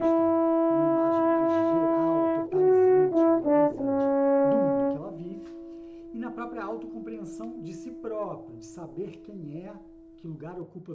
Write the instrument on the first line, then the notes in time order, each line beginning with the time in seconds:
horn
0.00 E4
2.52 F#4
3.11 E4
3.44 D4
3.77 C#4
5.01 E4